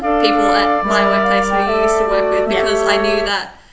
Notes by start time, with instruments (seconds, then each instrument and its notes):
0.00 bassoon D4, clarinet A4, oboe D5, flute F5
0.82 bassoon G3, clarinet A#4, flute E5
1.23 flute F5
1.49 flute G5
1.65 bassoon A3, clarinet A4, flute E5
2.07 clarinet F#4, flute D5
2.46 clarinet G4, oboe C#5, flute E5